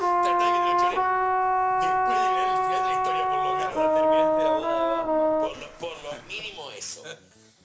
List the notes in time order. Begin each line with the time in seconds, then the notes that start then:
0.00 F4
0.95 F#4
3.75 D#4
4.61 E4
5.05 D#4